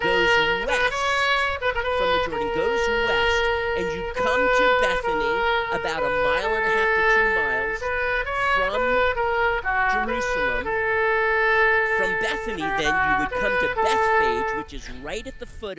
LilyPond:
\new Staff \with { instrumentName = "oboe" } { \time 4/4 \tempo 4 = 131 ais'4. b'8 cis''4. b'16 ais'16 | b'4 ais'2.~ | ais'4 b'2 ais'4~ | ais'4 b'4 a'2~ |
a'4 b'4 cis''4 b'4 | ais'4 fis'4 b'4~ b'16 a'8.~ | a'2.~ a'8 g'8 | fis'4 b'4 a'2 | }